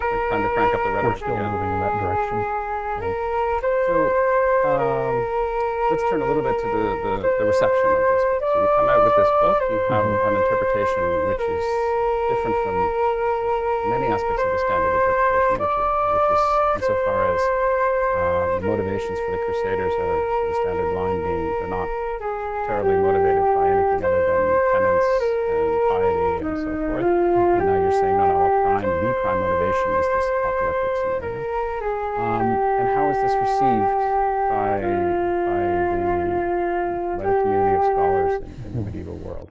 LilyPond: \new Staff \with { instrumentName = "flute" } { \time 4/4 \tempo 4 = 50 ais'4 gis'4. ais'8 c''4 | ais'2 c''4 d''4 | c''4. ais'2~ ais'8 | c''4 d''4 c''4. ais'8~ |
ais'2~ ais'8 gis'8 g'4 | c''4 ais'4 dis'8 f'8 g'4 | c''2 ais'8 gis'8 g'4~ | g'4 f'2 g'4 | }